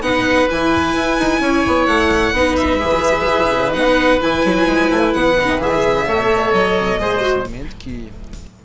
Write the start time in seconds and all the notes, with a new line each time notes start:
0.00 B3 D#4 B4 F#5
0.49 E3 E4 G#5
0.94 E4
1.19 D#4
1.40 C#4 C#5
1.66 B3
1.86 A3 F#5
2.31 B3 D#4 B4
2.56 E5
2.79 E3 G#4
3.28 E4
3.73 B3 D#4 F#5
4.20 E3 E4 G#5
4.44 F#3
4.66 G#3
4.90 A3
5.13 B3 F#5
5.39 D#4
5.58 E3 G#4 E5
6.07 A3 A4 C#5
6.52 F#3 D#5
6.97 G#3 G#4 C5
7.21 F#4